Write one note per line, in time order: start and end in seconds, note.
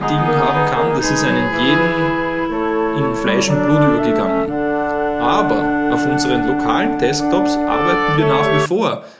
0.00 0.24 G#3
0.00 0.95 B3
0.00 1.00 D#4
0.00 0.99 G#4
0.25 0.49 A#3
0.52 0.74 B3
0.74 0.99 A#3
0.95 1.44 D#4
0.95 2.49 B4
1.01 1.27 G#3
1.01 2.48 G#4
1.27 1.50 F#3
1.50 2.48 E3
1.50 3.48 E4
2.48 3.23 A3
2.48 7.68 A4
2.48 3.47 C#5
3.23 3.46 G3
3.46 3.71 F#3
3.46 4.21 D4
3.46 3.97 D5
3.73 3.98 D3
3.97 4.47 A3
3.97 4.47 E5
4.21 4.45 C#4
4.45 7.17 D3
4.45 7.67 D4
4.45 8.17 F#5
7.17 8.15 D4
7.69 8.43 A4
7.69 8.20 D5
8.15 8.65 A3
8.15 8.66 C#5
8.15 8.66 E5
8.44 8.66 G4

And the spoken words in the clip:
Ding haben kann, das ist einen jeden in Fleisch und Blut übergegangen. Aber auf unseren lokalen Desktops arbeiten wir nach wie vor